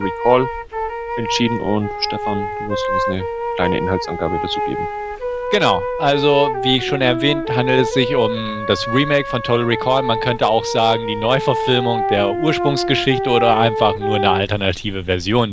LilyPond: \new Staff \with { instrumentName = "flute" } { \time 4/4 \tempo 4 = 133 ais'4. a'8 ais'2 | gis'2 c''4 ais'4~ | ais'4 gis'2~ gis'8 b'8~ | b'4. a'4 g'8 fis'8 e'8~ |
e'8 a'4 b'4 cis''4.~ | cis''4. a'4. ais'4~ | ais'4 a'4 g'4 f'4~ | f'4 g'4 a'4 g'4 | }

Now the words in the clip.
Recall entschieden und Stefan, du wirst uns eine kleine Inhaltsangabe dazu geben. Genau, also wie schon erwähnt, handelt es sich um das Remake von Total Recall. Man könnte auch sagen, die Neuverfilmung der Ursprungsgeschichte oder einfach nur eine alternative Version